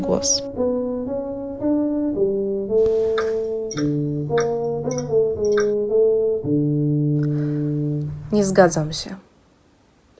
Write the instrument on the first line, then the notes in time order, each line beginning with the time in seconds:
tuba
0.00 C#4
0.56 B3
1.06 C#4
1.60 D4
2.15 G3
2.68 A3
3.74 D3
4.29 A#3
4.83 B3
5.08 A3
5.35 G#3
5.89 A3
6.43 D3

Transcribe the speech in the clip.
głos. Nie zgadzam się.